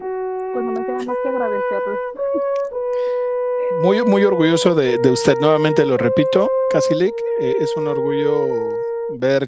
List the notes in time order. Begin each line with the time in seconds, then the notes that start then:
0.00 F#4
1.06 B4
2.15 C#5
2.71 B4
4.84 A#4
5.95 C5
7.04 A#4